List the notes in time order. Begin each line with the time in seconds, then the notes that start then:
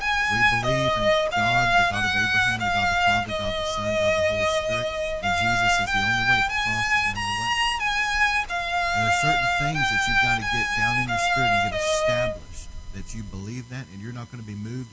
0.00 G#5
0.63 D#5
1.31 F5
1.92 F#5
2.59 F5
3.28 D#5
5.22 F5
5.86 G5
6.49 G#5
7.15 A#5
7.79 G#5
8.49 F5
9.74 G5
10.41 G#5
11.08 F5
11.71 D#5